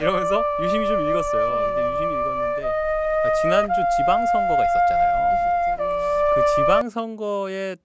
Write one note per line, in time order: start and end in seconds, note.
0.00 2.61 D5
2.61 3.66 D#5
3.67 5.78 F5
5.78 6.81 D5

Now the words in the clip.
이러면서 유심히 좀 읽었어요. 네. 근데 유심히 읽었는데 아, 지난주 지방선거가 있었잖아요. 있었죠. 네. 그 지방선거에